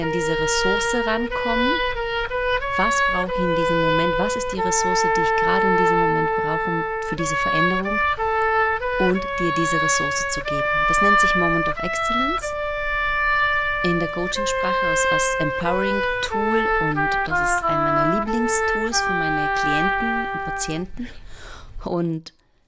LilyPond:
\new Staff \with { instrumentName = "oboe" } { \time 4/4 \tempo 4 = 92 ais'2 b'4 ais'8 b'8 | cis''4 b'2 a'4~ | a'2. cis''4 | d''8 a'4 b'8 cis''2 |
d''2 e''4 d''4~ | d''2 c''2 | b'4 a'4 g'8 f'8 e'4 | a'4 g'2. | }